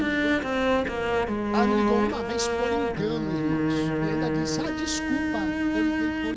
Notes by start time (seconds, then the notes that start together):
0.00 D4
0.42 C4
0.87 A#3
1.27 G#3
2.10 A#3
2.96 D#3
4.65 D#4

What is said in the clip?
me ligou. Ela me ligou uma vez por engano, irmãos. E ainda disse: Ah, desculpa, eu liguei por